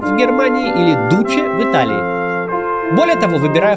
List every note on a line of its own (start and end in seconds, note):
0.00 0.63 D4
0.00 0.62 F4
0.00 0.61 A4
0.00 1.24 F5
0.61 1.25 B3
0.61 1.23 D4
0.61 1.86 G4
1.23 2.48 C4
1.23 1.88 C4
1.23 1.86 E5
1.87 2.51 F3
1.87 3.43 A4
1.87 2.47 F5
2.47 3.40 F4
2.47 2.82 F4
2.47 3.72 C5
2.82 3.12 E4
3.12 3.73 F3
3.40 3.71 D#4
3.40 3.73 G4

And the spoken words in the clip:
в Германии или дуче в Италии. Более того, выбирая